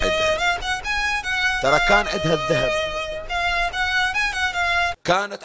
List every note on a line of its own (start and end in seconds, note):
0.00 0.38 D#5
0.38 0.58 F5
0.61 0.82 F#5
0.84 1.23 G#5
1.23 1.64 F#5
1.65 2.03 F5
2.03 3.27 D#5
3.29 3.70 F5
3.72 4.13 F#5
4.13 4.32 G#5
4.32 4.53 F#5
4.53 4.94 F5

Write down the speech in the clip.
عندها. ترى كان عندها الذهب كانت